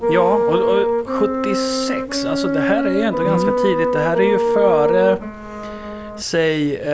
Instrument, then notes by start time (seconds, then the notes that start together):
bassoon
0.00 A#3
1.05 C4
2.07 C#4
3.09 B3
4.13 A#3
5.20 G#3